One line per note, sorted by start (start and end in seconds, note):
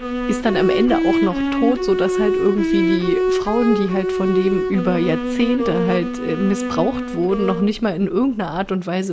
0.00 0.43 B3
0.43 0.86 F#4
0.89 1.30 E4
1.30 1.73 C#4
1.75 2.57 F#4
2.57 3.00 E4
3.01 3.43 F#4
3.45 3.88 G#4
3.88 4.73 F#4
4.73 5.58 B3
5.58 6.00 A#3
6.00 7.28 B3
7.29 7.72 A#3